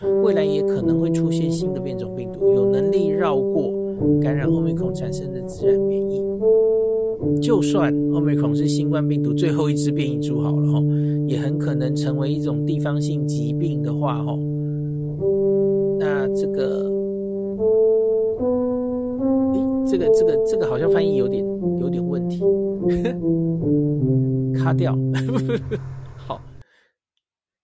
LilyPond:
\new Staff \with { instrumentName = "tuba" } { \time 4/4 \tempo 4 = 75 g4 e4 fis4 g4~ | g4 d8 e8 fis4 g4 | a4 d2.~ | d1~ |
d2. g4~ | g2 a4 b4 | c'4 a4 g4 f4 | g8 f8 e8 d8 c2 | }